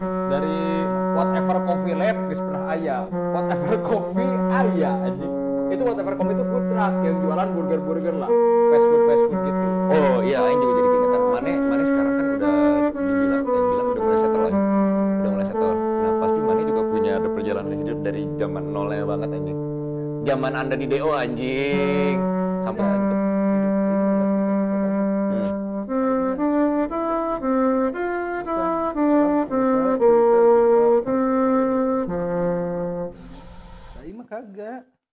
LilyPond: \new Staff \with { instrumentName = "bassoon" } { \time 4/4 \tempo 4 = 58 fis2. f4 | fis4 cis4 fis2 | ais4 fis4 b4 cis'4 | d'8 cis'8 b8 a8 g4 a4~ |
a4 d2.~ | d4 fis4 g2~ | g4 c'8 d'8 e'8 c'8 f'8 e'8 | d'8 c'8 ais4 c'4 f4 | }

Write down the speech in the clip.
dari Emang whatever coffee lab geus pernah aya. Whatever kombi aya anjing. Itu whatever kombi itu food truck yang jualan burger-burger lah. Fast food fast food gitu. oh iya aing juga jadi keingetan Ah. Mane Mane sekarang kan udah dibilang aing bilang udah mulai settle lah ya udah mulai settle nah pasti Mane juga punya ada perjalanan hidup dari zaman nolnya banget anjing Ya. zaman anda di DO anjing kampus Tidak. aing tuh hidup aing mah nggak susah-susah banget Hmm. aing mah tidak punya cerita susah orang pengusaha cerita susah apa semua ya dia kagak makan apa tinggal di nah, aing mah kagak